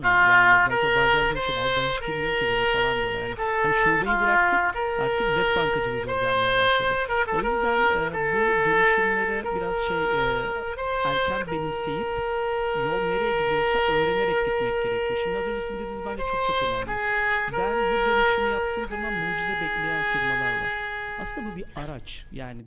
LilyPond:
\new Staff \with { instrumentName = "oboe" } { \time 4/4 \tempo 4 = 89 f'4 ais'4 c''4 ais'4~ | ais'4 a'4 f'4 ais'4~ | ais'4 c''4. ais'16 a'16 ais'4 | a'2 ais'2 |
c''4 ais'2.~ | ais'1 | c''4 gis'4 ais'2 | gis'1 | }